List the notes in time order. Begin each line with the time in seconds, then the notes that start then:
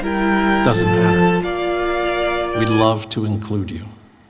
0.00 G3 E4 A#4 G5
0.72 F3 F4 A4 A5
1.41 A#3 D5 F5
2.52 G5
2.69 G#5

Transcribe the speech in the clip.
Doesn't matter. We'd love to include you.